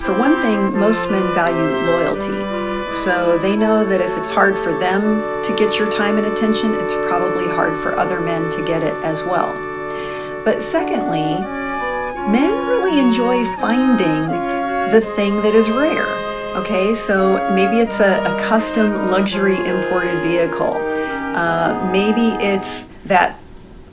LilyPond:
<<
  \new Staff \with { instrumentName = "flute" } { \time 4/4 \tempo 4 = 84 c''4. d''8 e''4 d''4~ | d''4 cis''2 d''4~ | d''1~ | d''2. fis''4 |
gis''2 ais''4 gis''4 | f''4 dis''2. | f''4 dis''2 cis''8 c''8 | ais'2 gis'2 | }
  \new Staff \with { instrumentName = "oboe" } { \time 4/4 g'4 a'8 b'8 c''4 b'4~ | b'4 a'2.~ | a'1~ | a'1 |
d''4 cis''2 dis''4 | cis''4 c''2. | cis''4 ais'4 c''8 ais'8 gis'4~ | gis'4 g'4 dis'2 | }
  \new Staff \with { instrumentName = "clarinet" } { \time 4/4 e'4 f'4 g'4. f'8 | e'4. fis'8 g'4 fis'4~ | fis'1~ | fis'1~ |
fis'4 f'4 fis'4 dis'4 | f'8 fis'8 gis'2.~ | gis'4 ais'4 dis'4 f'4~ | f'4 dis'8 cis'8 b2 | }
  \new Staff \with { instrumentName = "bassoon" } { \time 4/4 c'4 f4 c4 g4 | gis4 a2 d4~ | d1~ | d2. d'4 |
cis'8 b8 cis'4 fis4 c'4 | cis'4 gis2. | cis'4 g4 gis8 g8 f8 dis8 | cis4 dis4 gis,2 | }
>>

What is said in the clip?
For one thing, most men value loyalty. So they know that if it's hard for them to get your time and attention, it's probably hard for other men to get it as well. But secondly, men really enjoy finding the thing that is rare. Okay, so maybe it's a, a custom luxury imported vehicle. Uh, maybe it's that